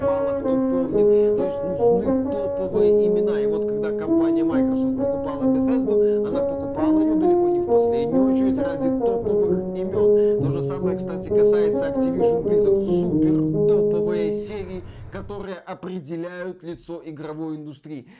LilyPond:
\new Staff \with { instrumentName = "tuba" } { \time 4/4 \tempo 4 = 133 cis'4 c'4 gis4 cis'4 | ais8 c'8 cis'4 gis2~ | gis4 e'4 c'4 cis'4 | c'4 gis4 cis'4 dis'4 |
f'4 ais4 c'4 cis'8 c'8 | ais8 gis8 fis4 gis4 cis4 | fis4 gis4 cis'8 c'8 ais8 gis8 | g8 f8 dis4 gis2 | }